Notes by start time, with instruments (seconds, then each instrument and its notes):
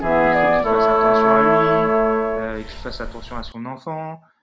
0.00 bassoon E3, clarinet B3, oboe G#4, flute E5
0.33 flute D5
0.62 bassoon A3, clarinet A3, oboe E4, flute C#5